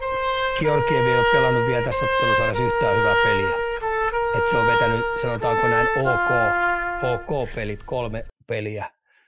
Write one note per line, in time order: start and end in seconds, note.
0.00 0.63 C5
0.63 1.89 A#4
1.89 2.53 C5
2.53 3.80 A#4
3.81 4.12 A4
4.12 5.38 A#4
5.40 6.03 A4
6.03 7.30 F4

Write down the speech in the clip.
Georgievi ei ole pelannut vielä tässä ottelusarjassa yhtään hyvää peliä. Et se on vetänyt, sanotaanko näin, OK, OK-pelit, kolme peliä.